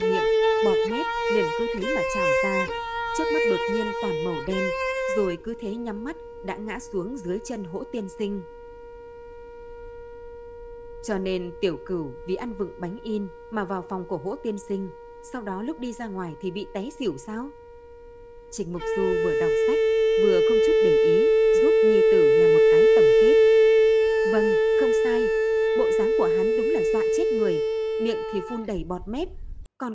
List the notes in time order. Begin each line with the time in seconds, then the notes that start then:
0.00 A4
0.88 A#4
1.82 C5
2.67 A#4
4.51 C5
5.36 A#4
18.79 A4